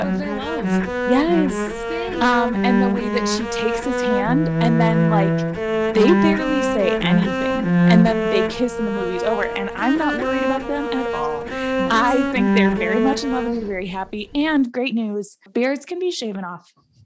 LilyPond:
\new Staff \with { instrumentName = "cello" } { \time 4/4 \tempo 4 = 141 fis8 gis8 ais8 fis8 b4 fis8 gis8 | ais4 b4 g4 gis4 | ais4 b4 e2~ | e4 a4 g4 c'4 |
a8 f8 c'4 f4 a4 | ais2. dis'8 d'8 | c'4 ais2 c'4 | cis'4 g4 a4 ais4 | }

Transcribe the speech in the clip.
power of their love. Yes. Yay. Um, and the way that she takes his hand and then like they barely say anything and then they kiss and the movie's over. And I'm not worried about them at all. Nice. I think they're very much in love and they're very happy. And great news beards can be shaven off.